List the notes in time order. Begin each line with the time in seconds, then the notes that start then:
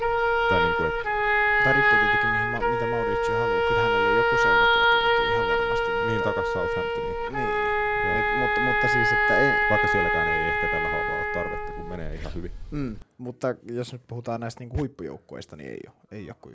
0.00 A#4
1.04 G#4
2.60 A#4
7.33 G#4